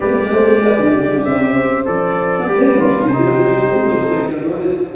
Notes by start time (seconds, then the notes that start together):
0.00 G3 G4 B4 D5
0.31 A3 C5
0.62 B3 D5
0.92 G3
1.24 C4 E5
1.53 C5
1.85 F3 A4 D5
2.47 G3 G4 B4
2.79 F4
3.06 C3 G4 C5
3.12 D#4
3.70 C4
4.00 A4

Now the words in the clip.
No entanto, ele abriu os olhos. Sabemos que Deus não escuta os pecadores,